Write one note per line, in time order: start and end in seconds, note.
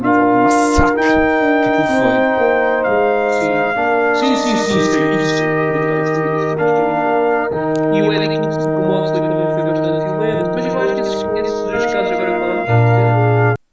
0.00 0.95 D4
0.00 0.94 F4
0.00 1.88 A#4
0.00 0.96 F5
0.94 3.75 D#4
0.94 1.40 D#4
0.94 2.83 G5
1.40 1.87 D4
1.88 2.34 C4
1.88 3.76 C5
2.38 2.85 A#3
2.83 3.75 G#3
2.83 4.22 F5
3.75 4.69 A#3
3.75 4.68 D4
3.75 12.21 A#4
4.22 6.56 D#5
4.70 6.57 D#3
4.70 6.57 G4
6.57 7.51 A#3
6.57 7.51 D4
6.57 7.51 F5
7.51 10.32 D#3
7.51 12.67 D#4
7.51 11.72 G5
10.34 10.77 F3
10.77 11.24 G3
11.25 11.72 G#3
11.72 12.67 A#3
11.72 13.56 F5
12.21 12.66 F4
12.66 13.56 A#2
12.66 13.56 D4
12.66 13.13 A#4
13.13 13.56 G#4